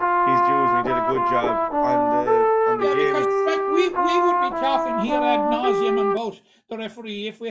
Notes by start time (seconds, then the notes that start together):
0.00 F4
0.86 E4
1.15 F4
1.45 E4
1.71 D4
2.26 A4
2.78 G4
3.95 F4
4.51 E4
5.07 D4
5.62 G4